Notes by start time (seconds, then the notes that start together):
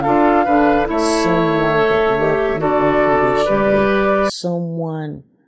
0.00 D4 F4 A4 F5
0.44 D3 D4 B4
0.84 A3 E4 C#5 E5
1.74 A4
2.18 G4
2.57 D3 F#4 A4 D5
3.44 G3 G4 B4